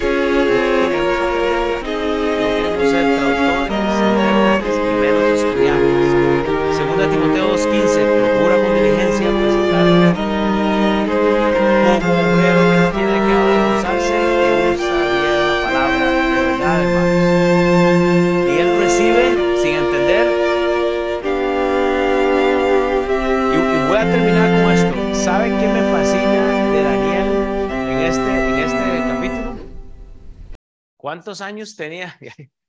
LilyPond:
<<
  \new Staff \with { instrumentName = "violin" } { \time 4/4 \tempo 4 = 65 cis''2 dis''4 f''4 | dis''8 cis''8 c''4 ais'2 | c''2 d''4 dis''4 | c''4 f''4 e''4 f''4 |
g''2 a''2 | f''4 d''2 f''4~ | f''4 e''4 f''4 d''4~ | d''2 e''2 | }
  \new Staff \with { instrumentName = "violin" } { \time 4/4 gis'4 ais'4 gis'2 | ais'4 gis'2 g'4 | gis'2. ais'4 | gis'8 ais'8 c''4 ais'4 c''4 |
d''4 c''2.~ | c''4 ais'2 g'4~ | g'2 a'4 g'4~ | g'1 | }
  \new Staff \with { instrumentName = "viola" } { \time 4/4 f'2 dis'4 cis'4 | ais4 dis'4 f'4 dis'4~ | dis'2 f'4 dis'4~ | dis'4 gis'4 g'4 f'4~ |
f'4 e'4 f'2~ | f'2. d'4~ | d'4 c'2 b4~ | b2 c'4 b4 | }
  \new Staff \with { instrumentName = "cello" } { \time 4/4 cis'8 c'8 ais4 c'4 cis'4 | g4 gis4 cis4 dis4 | gis4 g4. f8 g4 | gis8 g8 f4 g4 a4 |
ais4 c'4 f2 | a4 ais2 b4~ | b4 c'4 f4 g4~ | g2 c2 | }
>>